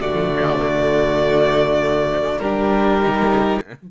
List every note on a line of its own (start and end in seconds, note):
0.00 2.40 D3
0.00 2.40 A3
0.00 2.40 F#4
0.00 2.39 D5
2.39 3.60 G3
2.39 3.02 D4
2.39 3.61 G4
2.39 3.59 A#4
3.02 3.61 D#4